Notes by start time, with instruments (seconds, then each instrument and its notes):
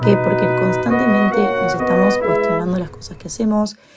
0.00 tuba B2, trombone D#4, horn F#4, trumpet B4
0.88 tuba B3, trombone F#4, horn B4, trumpet D#5
1.31 tuba A#3, horn C#5, trumpet F#5
1.78 tuba B3, horn B4, trumpet D#5
2.20 tuba G#3, trombone E4, trumpet E5